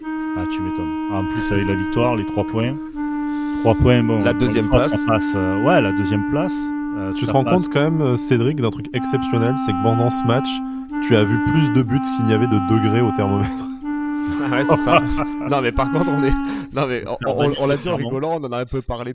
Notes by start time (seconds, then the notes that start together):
0.00 D#4
2.91 D4
8.92 C4
10.89 D4
11.83 C4
13.81 D4
15.70 C#4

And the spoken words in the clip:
Ah, tu m'étonnes. Ah, en plus, avec la victoire, les trois points. Trois points, bon. La deuxième fois, place. Ça passe, euh, ouais, la deuxième place. euh, Tu te rends passe- compte quand même, Cédric, d'un truc exceptionnel, c'est que pendant ce match, tu as vu plus de buts qu'il n'y avait de degrés au thermomètre. Ah ouais, c'est ça. non, mais par contre, on est. Non, mais on, on- on l'a dit en rigolant, on en a un peu parlé,